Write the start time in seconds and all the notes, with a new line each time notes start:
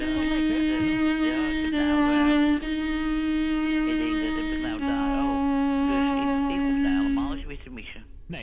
0.00 D#4
1.72 D4
2.62 D#4
4.79 C#4